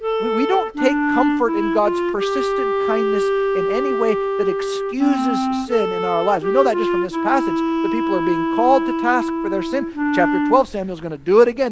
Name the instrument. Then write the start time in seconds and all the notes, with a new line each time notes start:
clarinet
0.00 A4
0.74 D4
1.44 E4
1.81 F4
2.16 G4
4.96 C4
5.67 A4
6.41 G4
6.71 F4
7.10 E4
9.93 D4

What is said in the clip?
We, we don't take comfort in God's persistent kindness in any way that excuses sin in our lives. We know that just from this passage. The people are being called to task for their sin. Chapter 12, Samuel's going to do it again.